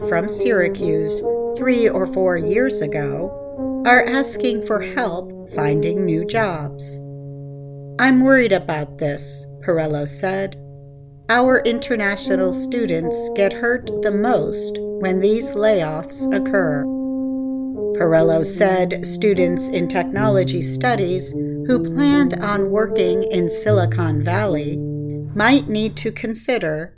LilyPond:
\new Staff \with { instrumentName = "tuba" } { \time 4/4 \tempo 4 = 76 gis8 g8 gis8 ais8 c'4 gis4 | cis'8 c'8 ais8 gis8 fis4 gis4 | cis1~ | cis2~ cis8 cis'4 c'8~ |
c'8 ais4 gis2 cis'8~ | cis'8 c'2 gis8 g8 f8~ | f8 c'4 c4 cis8 d8 e8 | f8 g8 a4 a,4 d4 | }